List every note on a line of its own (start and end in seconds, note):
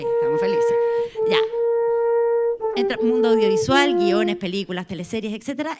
0.00 1.10 A#4
1.14 1.49 A4
1.49 2.59 A#4
2.60 2.73 A4
2.73 2.92 G4
2.95 3.69 A4
3.69 4.42 F4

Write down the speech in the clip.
estamos felices. Ya. Entra mundo audiovisual, guiones, películas, teleseries, etcétera,